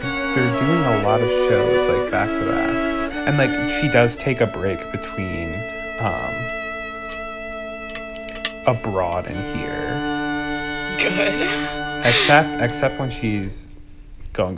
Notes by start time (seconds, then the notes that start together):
0.00 A#3 C#4 C#5 F#5
0.53 E5
1.02 B3 F#4 B4 D5
2.05 C#4 E4 A4
2.11 E5
3.09 D4 F#5
4.14 A3 C#4 E5
9.29 D3 D4 F#5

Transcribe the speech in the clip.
They're doing a lot of shows like back to back, and like she does take a break between um abroad and here, Good. except except when she's going